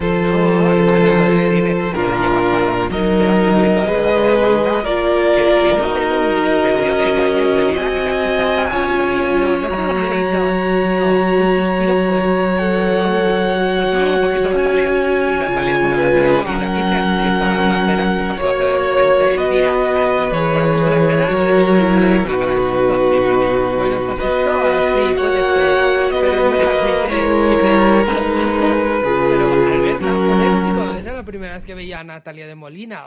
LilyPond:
<<
  \new Staff \with { instrumentName = "violin" } { \time 4/4 \tempo 4 = 62 c''2 ais'4 dis''4~ | dis''4 d''4 dis''2 | gis''2 ais''2~ | ais''4 fis''2 gis''4~ |
gis''4 fis''2 cis''4 | dis''4 cis''2 b'4~ | b'4 dis''4 fis''4 dis''4 | cis''4 b'2 ais'4 | }
  \new Staff \with { instrumentName = "violin" } { \time 4/4 a'2 f'4 ais'4 | b'4 ais'2. | dis''4 cis''2.~ | cis''1~ |
cis''8 b'8 ais'2 cis''4 | b'2 ais'4 fis'4~ | fis'4 b'4 cis''4 b'4 | ais'2 gis'4 fis'4 | }
  \new Staff \with { instrumentName = "viola" } { \time 4/4 f'2 d'4 dis'4 | gis'4 f'4 fis'2~ | fis'4 f'4 fis'2~ | fis'4 a'4 fis'2 |
f'4 cis'2 fis'4~ | fis'4 gis'4 fis'8 e'8 dis'4~ | dis'4 fis'2. | e'4 dis'4 f'4 cis'4 | }
  \new Staff \with { instrumentName = "cello" } { \time 4/4 f2 ais,4 fis4 | gis4 ais4 dis'4 cis'4 | c'4 cis'4 fis2~ | fis2. cis'4 |
cis4 fis2 ais4 | b4 e4 fis4 b,4~ | b,4 b4 ais4 b8 ais8 | gis8 g8 gis4 cis4 fis4 | }
>>